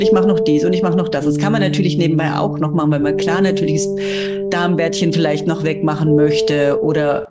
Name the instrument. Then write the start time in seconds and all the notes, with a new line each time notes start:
tuba
0.00 A3
1.18 D3
3.01 G3
6.04 A3